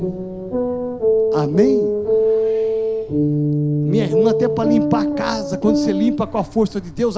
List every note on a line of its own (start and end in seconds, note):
0.00 0.51 F#3
0.51 1.00 B3
1.00 1.51 A3
1.53 2.04 G#3
2.04 3.07 A3
3.10 4.10 D3
4.10 4.61 A3
4.62 5.10 D4
5.10 5.62 C#4
5.64 6.16 D4